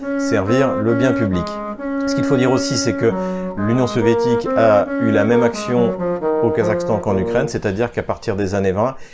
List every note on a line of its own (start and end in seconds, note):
0.00 0.44 C#4
0.46 0.85 C4
0.85 1.29 C#4
1.32 1.76 G#3
1.77 3.10 C#4
3.10 3.54 F#3
3.56 3.99 G#3
3.99 4.43 A#3
4.43 4.84 C4
4.84 5.28 C#4
5.31 5.52 A#3
5.52 5.74 G#3
5.75 5.97 F#3
5.98 6.20 F3
6.20 6.59 D#3
6.59 7.03 F3
7.07 7.51 A#2